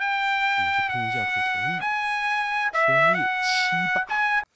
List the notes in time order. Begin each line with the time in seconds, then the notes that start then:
0.00 G5
0.89 F#5
1.80 G#5
2.73 E5
3.14 F#5
4.08 G#5